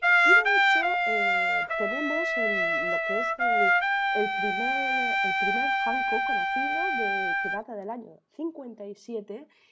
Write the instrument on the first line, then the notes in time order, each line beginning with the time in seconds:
trumpet
0.02 F5
0.44 G5
0.82 F5
1.69 E5
3.38 F5
3.81 G5